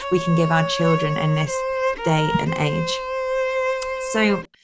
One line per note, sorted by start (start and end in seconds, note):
0.00 1.47 C#5
1.47 1.96 C5
1.97 2.46 A#4
2.46 4.43 C5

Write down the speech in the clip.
we can give our children in this day and age. So,